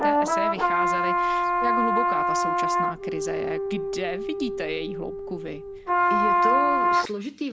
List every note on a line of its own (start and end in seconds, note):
0.00 0.26 D4
0.26 0.56 E4
0.60 2.94 F4
2.94 5.87 G4
5.87 7.04 F4